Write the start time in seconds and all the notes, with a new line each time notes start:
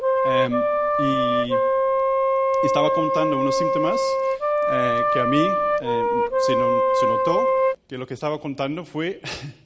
0.00 C5
0.50 D5
1.48 C5
4.39 D5
5.81 A#4
6.29 C5